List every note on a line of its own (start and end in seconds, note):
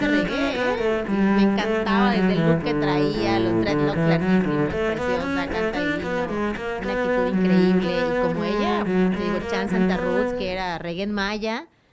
0.00 0.26 D4
0.28 0.54 C#4
0.55 0.78 B3
0.78 1.04 A3
1.07 1.59 G3
1.61 1.86 A3
1.86 2.12 G3
2.13 2.35 F#3
2.35 2.61 E3
2.61 3.14 D3
3.15 3.67 A2
3.67 3.93 D3
3.95 4.20 E3
4.20 4.44 F#3
4.44 4.71 D3
4.71 4.97 A3
4.97 5.21 B3
5.21 5.47 C#4
5.52 5.73 A3
5.73 6.00 D4
6.02 6.28 B3
6.28 6.55 G#3
6.56 6.82 A#3
6.84 7.32 B3
7.32 7.83 F#3
7.83 8.35 B3
8.35 8.85 G#3
8.85 9.11 F#3
9.15 9.41 G#3
9.41 9.67 A#3
9.70 9.93 F#3
9.93 10.45 B3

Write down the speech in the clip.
de Reggae, ¿eh? Y me encantaba desde el look que traía, los dreadlocks larguísimos, preciosa, canta divino, una actitud increíble. Y como ella, te digo, Chan Santa Roots, que era reggae en maya,